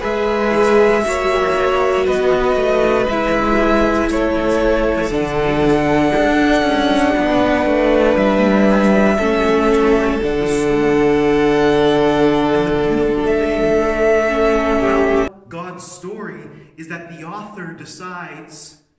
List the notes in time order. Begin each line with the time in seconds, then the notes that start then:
0.00 G#3 G#4 B4 E5
1.03 A#3 F#4 C#5
2.05 B3 B4 D#5
2.55 A3
3.07 G#3 E4 E5
4.10 A3 A4 C#5
5.10 D3 D4 F#5
6.16 D4
6.62 C#4
7.15 B3 B4
7.65 A3
8.16 G3 E5
9.16 A3 C#4 A4
10.22 D3 D4 F#5
13.24 A3 E5
14.28 C#4
14.80 G4